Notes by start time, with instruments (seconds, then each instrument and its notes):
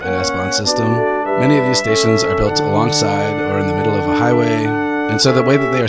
0.00 tuba A#3, trombone C#4, horn C#5, trumpet F#5
0.63 tuba B3, trombone D4, horn F#4, trumpet D5
0.94 tuba A3
1.24 tuba G3, horn B4, trumpet E5
1.84 tuba A3, trombone C#4, horn A4
2.46 tuba D3, trombone D4, trumpet F#5
4.02 tuba D4
4.30 trumpet E5
4.64 trumpet F#5
5.22 tuba A3, trombone C#4, trumpet E5
5.55 horn G4